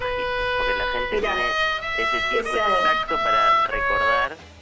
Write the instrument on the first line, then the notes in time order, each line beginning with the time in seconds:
oboe
0.00 B4
1.22 D#5
1.81 E5
2.44 D#5
3.07 E5
3.70 C#5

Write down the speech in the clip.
hit. Porque la gente Mirá, tiene ese tiempo esa- exacto para recordar